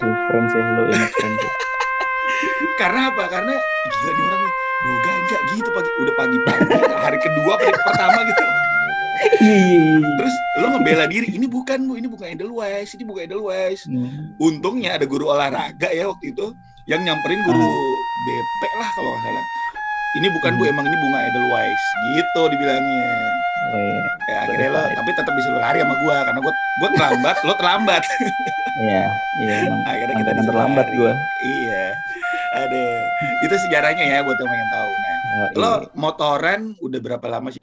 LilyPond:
\new Staff \with { instrumentName = "trumpet" } { \time 4/4 \tempo 4 = 54 f'4 c''2 dis''8 cis''8 | c''4 ais'4 dis''4 f''4 | g''4 f''4 g''2~ | g''2.~ g''16 gis''8 ais''16~ |
ais''4.~ ais''16 gis''4 g''4 f''16~ | f''4.~ f''16 gis''4 f''4 g''16~ | g''1~ | g''4 f''2 g''4 | }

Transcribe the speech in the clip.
sih keren sih. Lu ingat keren sih karena apa? Karena gila nih orang nih bawa ganja gitu pagi udah pagi-pagi hari kedua hari pertama gitu. Iya, iya, iya. Terus lo ngebela diri, ini bukan bu, ini bukan Edelweiss, ini bukan Edelweiss. Hmm. Untungnya ada guru olahraga ya waktu itu yang nyamperin guru hmm. BP lah kalau nggak salah ini bukan hmm. bu emang ini bunga Edelweiss gitu dibilangnya. Oh iya. Ya, akhirnya lo tapi tetap disuruh lari sama gue karena gue gue terlambat lo terlambat. Iya iya emang akhirnya kita terlambat gue iya ada. Itu sejarahnya ya buat yang pengen tahu. Nah oh, iya. lo motoran udah berapa lama sih?